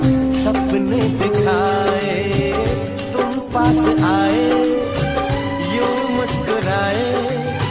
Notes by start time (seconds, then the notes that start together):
0.00 C4
1.19 G#3
2.34 C#4
3.55 D#4
4.71 C#4